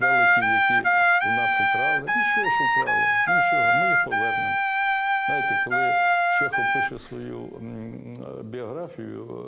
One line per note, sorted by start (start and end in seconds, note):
0.00 0.41 F5
0.41 0.82 G5
0.84 1.20 F5
1.20 2.02 G5
2.06 2.44 G#5
2.44 2.85 A#5
2.86 3.27 G#5
3.27 4.08 F5
4.10 5.70 G5
5.70 6.51 F5
6.51 6.92 G5